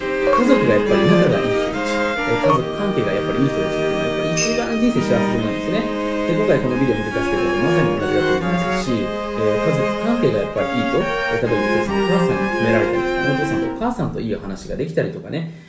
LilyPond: <<
  \new Staff \with { instrumentName = "violin" } { \time 4/4 \tempo 4 = 139 c''2 d''4 dis''4 | f''4.~ f''16 dis''2~ dis''16~ | dis''1~ | dis''2.~ dis''8 gis''8~ |
gis''2~ gis''8 fis''4 f''8~ | f''8 dis''2.~ dis''8~ | dis''8 f''4 g''4 gis''4 ais''8~ | ais''8 gis''4. g''2 | }
  \new Staff \with { instrumentName = "violin" } { \time 4/4 g'4 gis'2 g'4 | c''4 ais'4 g'2~ | g'2.~ g'8 ais'8~ | ais'8 c''2.~ c''8~ |
c''8 cis''2~ cis''8 c''8 cis''8~ | cis''8 c''2.~ c''8~ | c''8 cis''2 c''4 ais'8 | c''2.~ c''8 ais'8 | }
  \new Staff \with { instrumentName = "viola" } { \time 4/4 dis'2 f'4 dis'4~ | dis'4 d'4 ais2~ | ais2.~ ais8 dis'8~ | dis'1~ |
dis'8 f'2 fis'4 gis'8~ | gis'1~ | gis'4. ais'4 dis'8 f'8 g'8~ | g'4 f'2 e'4 | }
  \new Staff \with { instrumentName = "cello" } { \time 4/4 c'8 ais8 gis4 g8 f8 c'8 ais8 | gis4 ais4 dis2~ | dis2.~ dis8 g8~ | g8 gis2.~ gis8~ |
gis8 cis'8 c'8 ais4 dis4 f8 | fis8 gis2.~ gis8~ | gis8 cis'4 ais4 gis4 g8 | f8 g8 gis8 ais8 c'2 | }
>>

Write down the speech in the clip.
家族がやっぱり仲がいい人たち、え、家族関係がやっぱりいい人たちっていうのはやっぱり一番人生幸せそうなんですよね。で今回このビデオを見ていかせている方はまさに同じだと思いますし、えー、家族関係がやっぱりいいと、えー、例えばお父さんお母さんに褒められたりとかねお父さんとお母さんといい話ができたりとかね、